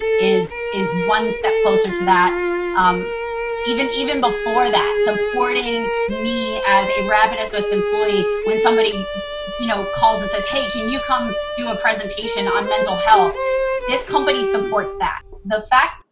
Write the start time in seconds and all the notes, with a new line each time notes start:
0.00 A4
0.50 A#4
1.42 A4
1.87 F4
2.84 A#4
4.22 G#4
5.64 A#4
6.09 C5
7.50 G#4
8.43 A4
8.91 D5
12.23 A#4
12.65 C5
12.88 D5
13.12 G4
13.34 C5
13.80 B4
14.08 G4